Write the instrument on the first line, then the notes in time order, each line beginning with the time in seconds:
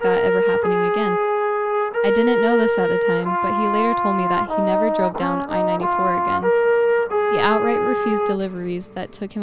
trombone
0.00 A#4
0.63 G#4
1.94 A#4
3.24 F4
4.48 D#4
5.18 C#4
5.48 D#4
5.82 F4
6.42 A#4
7.10 G#4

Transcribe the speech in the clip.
that ever happening again. I didn't know this at the time, but he later told me that he never drove down I 94 again. He outright refused deliveries that took him